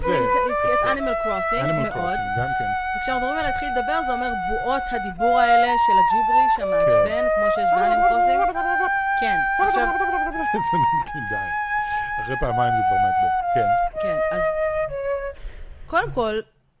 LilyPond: \new Staff \with { instrumentName = "flute" } { \time 4/4 \tempo 4 = 125 b'4 d''4 e''2 | fis''1~ | fis''2~ fis''8. f''4 ais''16~ | ais''8. a''4 d''4 dis''4 f''16~ |
f''4.~ f''16 g''2~ g''16~ | g''4. gis''8 ais''4 gis''4~ | gis''2 fis''2 | f''4 dis''2 cis''4 | }